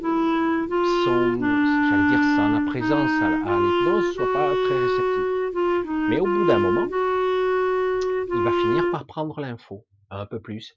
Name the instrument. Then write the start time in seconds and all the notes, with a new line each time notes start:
clarinet
0.00 E4
0.68 F4
1.38 D4
2.76 D#4
3.45 F4
4.14 F#4
5.52 F4
5.84 D#4
6.21 F4
6.88 F#4
8.27 F4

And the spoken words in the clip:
son, j'allais dire, son présence à, l'hypnose soit pas très réceptive. Mais au bout d'un moment, il va finir par prendre l'info un peu plus.